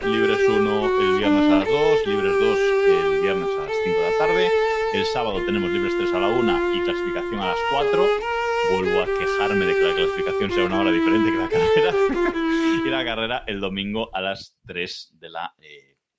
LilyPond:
\new Staff \with { instrumentName = "violin" } { \time 4/4 \tempo 4 = 146 g'2 fis'4 d'4 | a'4 g'2.~ | g'4 a'2.~ | a'4 f'2.~ |
f'2 ais'4 gis'4 | ais'4. gis'8 g'2~ | g'4. f'8 e'2 | a'4 g'8 f'8 e'2 | }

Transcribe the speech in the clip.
Libres 1 el viernes a las 2, libres 2 el viernes a las 5 de la tarde. El sábado tenemos libres 3 a la 1 y clasificación a las 4 vuelvo a quejarme de que la clasificación sea una hora diferente que la carrera. y la carrera el domingo a las 3 de la eh,